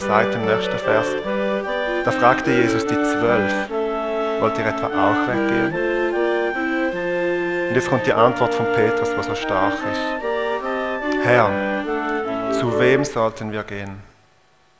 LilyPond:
<<
  \new Staff \with { instrumentName = "clarinet" } { \time 4/4 \tempo 4 = 147 d''1 | g''2. fis''4 | g''4 e''2. | fis''4 g''4 a''4 g''4~ |
g''4 a''2. | f''2. g''4 | a''4 ais''4 a''2 | g''4 fis''4 e''4 d''4 | }
  \new Staff \with { instrumentName = "clarinet" } { \time 4/4 b'4 a'8 b'8 c''4 b'4 | d''4 c''4 ais'8 a'4. | b'4 a'2.~ | a'4 ais'4 c''4 d''4 |
c''1 | ais'1 | dis''4 d''4 dis''4 d''8 c''8 | b'4 a'4. g'8 fis'4 | }
  \new Staff \with { instrumentName = "viola" } { \time 4/4 g'4 a'4 g'8 fis'8 g'4~ | g'8 f'8 dis'4 e'4 d'4~ | d'4 cis'2. | d'4 e'4 f'2 |
e'4 f'2~ f'8 dis'8 | d'2. dis'4~ | dis'4 g'2 fis'4 | d'2 cis'4 a4 | }
  \new Staff \with { instrumentName = "bassoon" } { \time 4/4 g4 fis4 d4 g4 | b4 c'4 cis'4 d'4 | g4 a2. | d'4 g4 a4 ais4 |
c'4 f2. | ais2. dis'8 d'8 | c'4 ais4 c'4 d'4 | g4 a4 a,4 d4 | }
>>